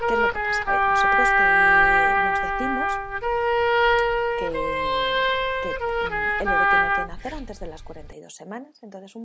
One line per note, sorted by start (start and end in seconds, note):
0.00 0.32 A#4
0.33 0.65 G#4
0.65 3.21 G4
3.21 4.50 A#4
4.53 5.80 C5
5.80 6.09 A#4
6.09 6.42 G#4
6.45 7.09 G4